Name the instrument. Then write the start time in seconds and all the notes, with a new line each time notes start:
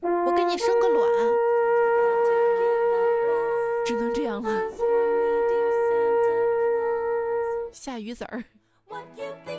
horn
0.03 F4
0.59 A#4
4.43 A4
4.78 A#4